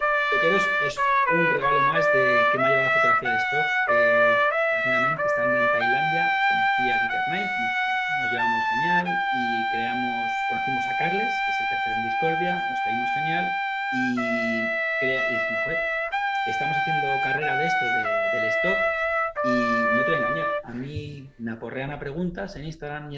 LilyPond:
\new Staff \with { instrumentName = "trumpet" } { \time 4/4 \tempo 4 = 93 d''4. cis''8 b'8 cis''8 d''4 | e''4 fis''4 d''4 e''4 | d''4 g''2 fis''4~ | fis''4 a''4 g''2~ |
g''1~ | g''2 e''2~ | e''4 g''2 fis''4 | e''2 d''2 | }